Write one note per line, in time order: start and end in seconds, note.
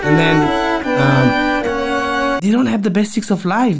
0.00 0.42 D4
0.00 0.42 F#4
0.00 0.80 A4
0.00 0.83 F#5
0.42 0.84 C#4
0.42 0.82 E4
0.83 1.60 B3
0.83 1.62 D4
0.83 1.63 B4
0.83 1.63 G5
1.60 2.40 A#3
1.60 2.40 C#5
1.60 2.40 F#5
1.67 2.40 C#4